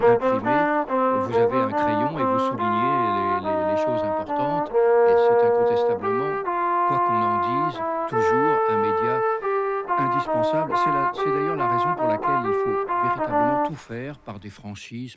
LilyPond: \new Staff \with { instrumentName = "trombone" } { \time 4/4 \tempo 4 = 140 ais8 c'8 d'4 c'4 ais8 c'8 | d'4 c'4 f'2 | dis'2 d'4 ais4~ | ais2 g'4 f'4~ |
f'2 e'4 a'4~ | a'2 g'4 f'4 | dis'4 f'4 g'4 f'4 | dis'8 f'8 g'4 f'8. dis'16 d'4 | }